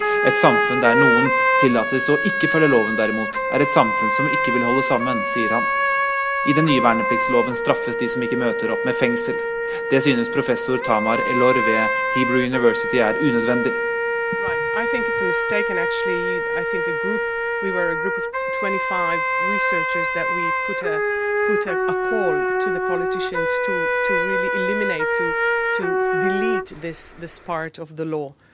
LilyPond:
\new Staff \with { instrumentName = "trumpet" } { \time 4/4 \tempo 4 = 72 gis'4 ais'8 c''8 cis''2 | c''2 cis''2 | c''4 ais'2.~ | ais'4 c''2 ais'4~ |
ais'1~ | ais'2 c''2~ | c''4 gis'4 fis'2 | b'2 ais'4 fis'4 | }